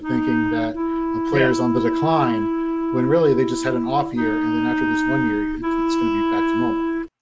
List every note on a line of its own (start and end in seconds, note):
0.00 0.72 D#4
0.72 4.14 E4
4.14 5.59 D#4
5.60 7.04 E4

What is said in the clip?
thinking that a player Yeah. is on the decline when really they just had an off year and then after this one year it's, it's going to be back to normal.